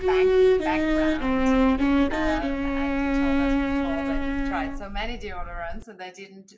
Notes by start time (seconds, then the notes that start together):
0.00 F#4
0.59 D#4
1.19 C4
1.78 C#4
2.11 D#4
2.40 C#4